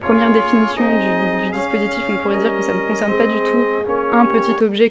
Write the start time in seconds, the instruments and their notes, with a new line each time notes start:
0.01 tuba C#4, trombone F4, horn G#4, trumpet C#5
0.76 tuba C4, trombone D#4, trumpet D#5
1.52 tuba C#4, trombone C#4, trumpet F5
2.29 tuba G3, horn A#4, trumpet D#5
3.06 tuba G#3, trombone C4, horn G#4
3.84 tuba A#3, trombone C#4, trumpet C#5
4.22 horn G4